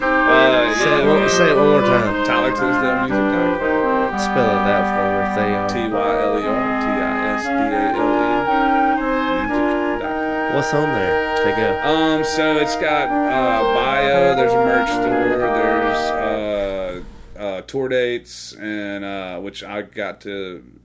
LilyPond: <<
  \new Staff \with { instrumentName = "flute" } { \time 4/4 \tempo 4 = 117 c''4. d''8 dis''4 d''4 | c''2 b'4 c''4 | d''2.~ d''8 dis''8~ | dis''2~ dis''8 f''8 g''8 gis''8~ |
gis''8 g''4 gis''2 g''8~ | g''1~ | g''8 f''8 g''2 f''4~ | f''4.~ f''16 dis''2~ dis''16 | }
  \new Staff \with { instrumentName = "oboe" } { \time 4/4 g'4 gis'4 c''4 b'4 | c''4 f'4 g'2~ | g'1~ | g'8 gis'2. ais'8~ |
ais'4. c''4 ais'4.~ | ais'1~ | ais'2 c''4. gis'8 | ais'4. gis'8 g'2 | }
  \new Staff \with { instrumentName = "clarinet" } { \time 4/4 dis'4. f'8 g'4. f'8 | dis'4 d'8 c'8 d'4 dis'8 c'8 | b2.~ b8 ais8~ | ais8 c'2 cis'8 dis'8 f'8~ |
f'8 dis'2 f'4 dis'8~ | dis'1~ | dis'1~ | dis'8 c'8 d'4 ais2 | }
  \new Staff \with { instrumentName = "bassoon" } { \time 4/4 c'8 ais8 gis4 g8 f8 g4 | gis2 g8 f8 dis4 | g2.~ g8 dis8~ | dis8 gis2 cis'4 d'8~ |
d'8 cis'4 c'4 d'4 dis'8~ | dis'4. dis2~ dis8 | dis'4. d'8 c'8 ais8 gis8 f8 | ais4 ais,4 dis2 | }
>>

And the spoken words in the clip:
Uh, yeah, say, it one, say it one more time. TylerTisdaleMusic.com, man. Spell it out for them if they uh, T Y L E R T I S D A L E music.com. What's on there? If they go. Um, so it's got uh, bio. There's a merch store. There's uh, uh, tour dates, and uh, which I got to.